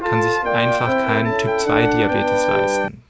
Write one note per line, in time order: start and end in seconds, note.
0.00 0.83 F4
0.00 0.42 F4
0.00 0.43 A4
0.00 0.44 A5
0.42 0.84 A#3
0.42 0.85 D5
0.42 1.24 G5
0.86 1.27 C4
0.86 1.68 E4
0.86 1.05 C5
1.05 1.23 A#4
1.23 1.64 C#4
1.23 2.05 A4
1.23 1.44 A5
1.46 1.67 G5
1.64 2.05 D4
1.64 2.08 F#5
1.70 2.88 D4
2.07 2.51 B3
2.07 2.88 B4
2.07 2.88 G5
2.51 2.88 G3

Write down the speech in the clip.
kann sich einfach keinen Typ-2-Diabetes leisten.